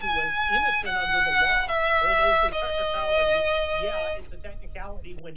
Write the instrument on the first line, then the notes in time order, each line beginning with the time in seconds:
violin
0.00 G#5
0.85 F#5
1.67 E5
2.52 D#5